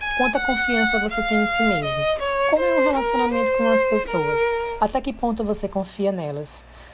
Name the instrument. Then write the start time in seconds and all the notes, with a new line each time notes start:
violin
0.00 G#5
0.34 F#5
1.10 F5
1.81 D#5
2.19 C#5
2.56 C5
2.95 A#4
3.31 C5
4.06 A#4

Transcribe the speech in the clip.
Quanta confiança você tem em si mesmo? Como é o um relacionamento com as pessoas? Até que ponto você confia nelas?